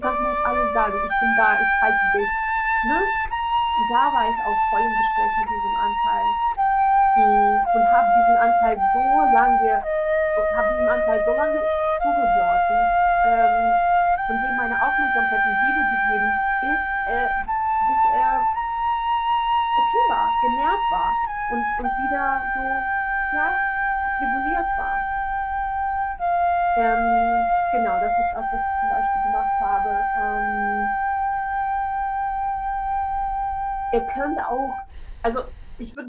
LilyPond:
\new Staff \with { instrumentName = "flute" } { \time 4/4 \tempo 4 = 55 d''4 g''4 a''4 ais''4 | a''4 ais''4 g''4 f''4 | g''4 dis''2 f''4~ | f''4 g''2. |
a''4 ais''2~ ais''8 gis''8 | g''1 | f''2 g''2~ | g''1 | }